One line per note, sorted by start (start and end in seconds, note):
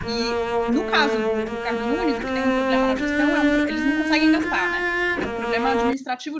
0.02 0.73 A#3
0.73 1.47 A3
1.47 2.21 A#3
2.22 2.96 C4
2.98 3.68 D4
3.68 4.42 D#4
4.43 5.18 F4
5.24 5.93 A#3